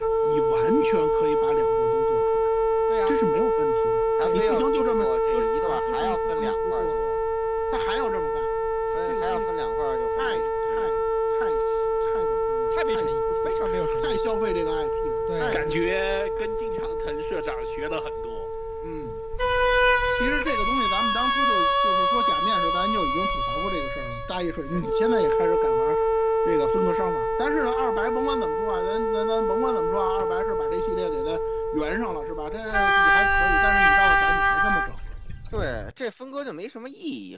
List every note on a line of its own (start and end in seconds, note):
0.00 19.36 A4
19.38 20.45 B4
20.45 24.81 C#5
24.81 32.72 A4
32.72 34.90 G4